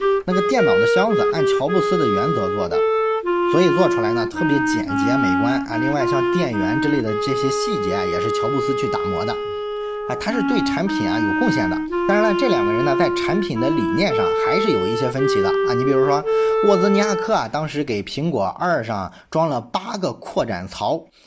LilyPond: \new Staff \with { instrumentName = "clarinet" } { \time 4/4 \tempo 4 = 111 g'8 gis'8 ais'4 gis'8 g'8 gis'4~ | gis'4 a'4 f'2 | dis'4 cis'4. dis'8 f'4 | dis'4 gis'2.~ |
gis'2. cis'4 | dis'2 f'2~ | f'4 e'4 a'2 | g'2 a'2 | }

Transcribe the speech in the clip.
那个电脑的箱子按乔布斯的原则做的，所以做出来呢特别简洁美观啊。另外像电源之类的这些细节啊，也是乔布斯去打磨的。啊，他是对产品啊有贡献的。当然了，这两个人呢，在产品的理念上还是有一些分歧的啊。你比如说，沃兹尼亚克啊，当时给苹果二上装了八个扩展槽